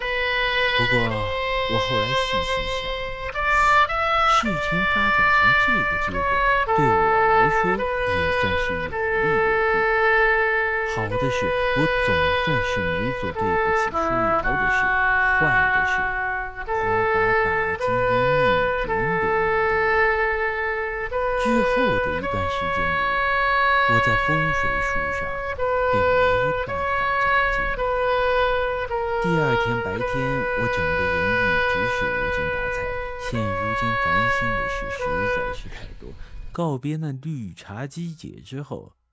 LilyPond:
\new Staff \with { instrumentName = "oboe" } { \time 4/4 \tempo 4 = 54 b'4 c''2 d''8 e''8 | d''4. cis''8 a'4 b'4 | a'2 b'2 | a'8 e'8 fis'2 a'4 |
b'4 a'2 b'4 | cis''2. b'4 | cis''4 b'4 ais'4 b'4~ | b'2 cis''4. b'8 | }